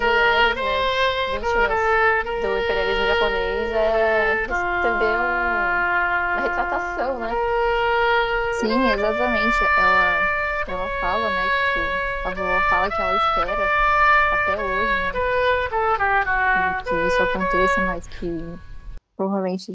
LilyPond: \new Staff \with { instrumentName = "oboe" } { \time 4/4 \tempo 4 = 107 ais'4 c''4. ais'8 a'4 | ais'2. a'4 | f'1~ | f'4 ais'2~ ais'8 c''8 |
d''2. cis''4~ | cis''2 d''4 e''4 | d''2 cis''4 b'4 | a'8 g'8 fis'4 b'4 cis''4 | }